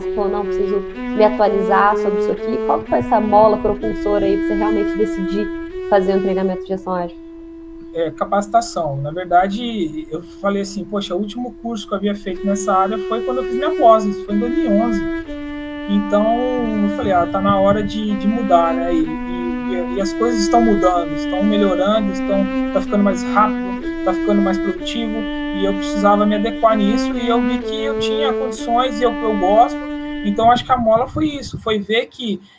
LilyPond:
\new Staff \with { instrumentName = "viola" } { \time 4/4 \tempo 4 = 63 fis4 b8 a8 gis8 a8 b4 | e'2 fis'4 e'4~ | e'1~ | e'4 fis'2 e'4 |
d'2. c'4 | b4 e'4 d'4 c'4 | b4 e'4 d'2 | c'8 b8 a4 d'2 | }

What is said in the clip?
Você falou, não, preciso me atualizar sobre isso aqui. Qual foi essa mola propulsora aí para você realmente decidir fazer um treinamento de gestão ágil? É, capacitação. Na verdade, eu falei assim, poxa, o último curso que eu havia feito nessa área foi quando eu fiz minha pós, isso foi em 2011. Então, eu falei, ah, tá na hora de, de mudar, né? E, e, e, as coisas estão mudando, estão melhorando, estão tá ficando mais rápido, tá ficando mais produtivo, e eu precisava me adequar nisso, e eu vi que eu tinha condições e eu, eu gosto. Então, acho que a mola foi isso, foi ver que